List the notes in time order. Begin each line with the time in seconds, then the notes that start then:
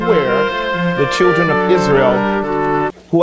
0.00 F3 F4 A4 C5
0.23 G3 A#4
0.50 A3 C5
0.73 F3
0.95 A#3 D5
1.20 G4 A#4
1.46 F#3 D4 A4
1.73 C5
1.94 G3 A#4
2.22 G4
2.42 D3 F#4 A4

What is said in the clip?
where the children of Israel, who